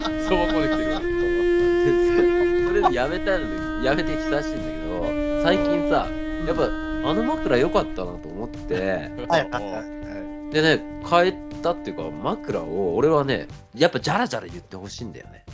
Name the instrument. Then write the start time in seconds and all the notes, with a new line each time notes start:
viola
0.00 D#4
1.00 F4
3.02 D#4
5.01 D4
6.01 D#4
7.98 D4